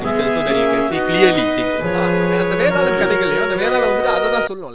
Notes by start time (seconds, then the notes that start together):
0.00 G#3 B3 G#4 E5
0.46 A#3 C#4
0.90 B3 D#4 F#4 D#5
1.36 B4
1.79 F3 G#4 C#5
2.70 F#3 F#4 A#4
3.57 B3 B4 D#5
4.05 A#4